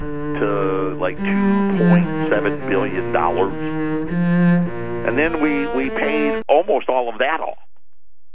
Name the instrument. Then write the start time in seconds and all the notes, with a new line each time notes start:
cello
0.00 D3
1.18 G3
1.76 F3
2.03 D#3
2.35 D3
2.59 C3
2.90 A#2
3.48 D#3
4.10 F3
4.65 A#2
5.25 A#3
5.84 A3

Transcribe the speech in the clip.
to like 2.7 billion dollars and then we we paid almost all of that off.